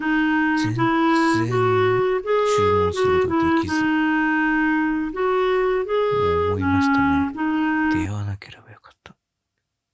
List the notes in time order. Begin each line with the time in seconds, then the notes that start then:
0.00 D#4
0.75 E4
1.47 F#4
2.23 G#4
2.93 F#4
3.27 E4
3.65 D#4
5.12 F#4
5.85 G#4
6.57 C#4
7.34 D#4